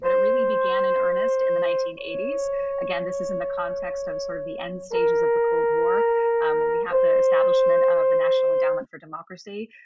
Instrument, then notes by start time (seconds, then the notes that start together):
horn
0.01 C5
1.97 C#5
4.91 A#4
6.90 C5